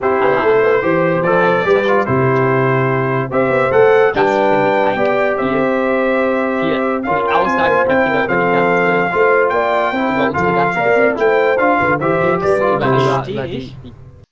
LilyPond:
<<
  \new Staff \with { instrumentName = "trumpet" } { \time 4/4 \tempo 4 = 145 c''2. d''4~ | d''4 c''2. | e''4 fis''4 g''2~ | g''4 e''2.~ |
e''4 f''8 g''8 gis''4 g''4 | f''2. g''4~ | g''4 f''2 g''4 | f''4 e''4 d''4 c''4 | }
  \new Staff \with { instrumentName = "horn" } { \time 4/4 g'4 a'8 b'8 c''2 | b'4 g'2. | c''2 b'2 | d''4 c''2.~ |
c''4 ais'4 c''4. ais'8 | a'2 c''4 d''4 | c''8 ais'8 a'4 d''4 c''4~ | c''8 b'8 c''4 b'4 g'4 | }
  \new Staff \with { instrumentName = "trombone" } { \time 4/4 e'2 g'4 a'4 | g'8 f'8 e'2. | g'4 a'4 d'2 | g'1~ |
g'4 f'2 e'4 | c'2 f'2 | e'4 f'4 ais'4 e'4 | f'4 g'4. f'8 e'4 | }
  \new Staff \with { instrumentName = "tuba" } { \time 4/4 c'8 b8 a4 e4 f4 | g4 c2. | c'8 b8 a4 g2 | b4 c'2.~ |
c'4 cis'4 c'8 ais8 c'4 | f2 a4 ais4 | c'4 f4 ais8 c'8 a4 | d'8 d8 e8 f8 g4 c4 | }
>>